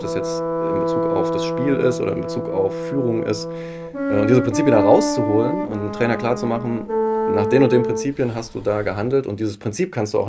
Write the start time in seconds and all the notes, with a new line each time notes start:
0.00 E3
3.92 C#4
4.50 D4
5.68 G#3
6.87 A3